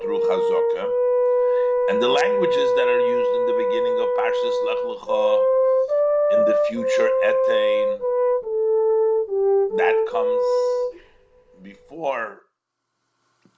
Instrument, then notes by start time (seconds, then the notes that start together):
horn
0.00 A#4
0.79 B4
5.06 C5
5.88 D5
6.75 C5
8.00 B4
8.43 A4
9.27 G4
9.70 A4
10.09 B4